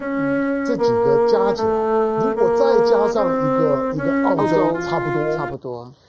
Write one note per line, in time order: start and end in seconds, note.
0.00 0.78 C#4
0.78 1.56 A#3
1.56 2.35 A3
2.35 3.14 A#3
3.15 3.94 C4
3.97 4.36 C#4
4.36 4.73 D#4
4.73 5.52 F4